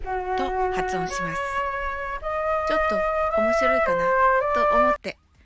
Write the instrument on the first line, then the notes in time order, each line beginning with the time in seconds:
flute
0.04 F#4
1.09 C#5
2.21 D#5
3.30 E5
3.86 C5
4.40 D5